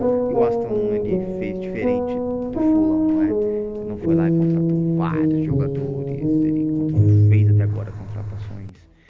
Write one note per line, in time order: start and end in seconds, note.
0.00 0.34 B3
0.34 0.68 A#3
0.68 1.04 G#3
1.09 1.81 F#3
1.81 2.54 B3
2.55 3.27 D#4
3.27 4.00 G#3
4.03 5.10 E3
5.10 5.46 D#3
5.49 6.20 C#3
6.20 6.93 D#3
6.95 7.68 G#2